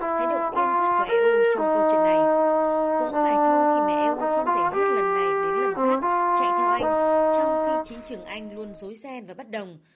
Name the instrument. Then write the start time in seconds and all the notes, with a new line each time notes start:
trombone
0.00 E4
0.55 F4
1.08 A#4
1.57 D#4
3.12 D4
4.20 D#4
4.45 F4
4.72 G4
5.76 C4
6.01 F4
6.82 D#4